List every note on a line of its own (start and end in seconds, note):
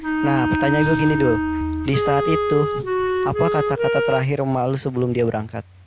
0.00 1.89 D#4
1.90 2.83 G#4
2.83 3.30 F#4
3.31 3.75 G#4
3.75 4.23 A#4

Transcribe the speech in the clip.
Nah, pertanyaan gue gini dul. Di saat itu, apa kata-kata terakhir emak lu sebelum dia berangkat?